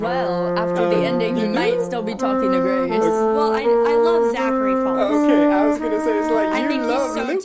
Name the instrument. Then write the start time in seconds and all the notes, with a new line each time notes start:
bassoon
0.00 F3
2.17 C4
2.88 A3
3.62 A#3
4.35 C4
5.07 D4
5.78 D#4